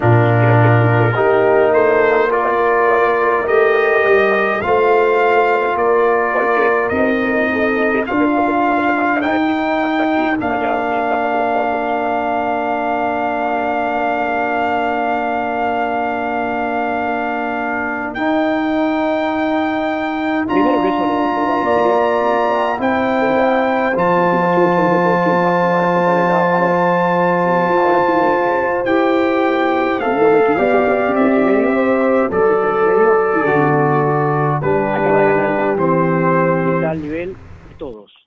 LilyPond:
<<
  \new Staff \with { instrumentName = "trumpet" } { \time 4/4 \tempo 4 = 52 ais'4. c''8 d''4 dis''4 | f''4 d''4 dis''4 f''4 | g''4 f''2.~ | f''2.~ f''8. g''16~ |
g''4.~ g''16 ais''2 g''16~ | g''8. a''2.~ a''16~ | a''4 g''4 f''4 e''4 | d''2 b'4 c''4 | }
  \new Staff \with { instrumentName = "horn" } { \time 4/4 f'4 g'8 a'8 ais'2 | c''4 ais'4. a'8 ais'4~ | ais'1~ | ais'1~ |
ais'2~ ais'8. d''4 c''16~ | c''1~ | c''2~ c''8 d''4 c''8 | a'2 g'2 | }
  \new Staff \with { instrumentName = "trombone" } { \time 4/4 d'4 dis'4 f'4 g'4 | f'2 dis'4 f'4 | dis'4 d'2.~ | d'2.~ d'8. dis'16~ |
dis'4.~ dis'16 f'2 e'16~ | e'8. f'2.~ f'16~ | f'4 g'4 a'8 g'4. | a'4 fis'4 d'4 c'4 | }
  \new Staff \with { instrumentName = "tuba" } { \time 4/4 ais,4 ais2 a8 g8 | a4 ais4 c'4 d'4 | dis'4 ais2.~ | ais2.~ ais8. dis'16~ |
dis'4.~ dis'16 d'4 ais4 c'16~ | c'8. f2.~ f16 | f'4 e'4 a8 b8 c'4 | fis4 d4 g4 e4 | }
>>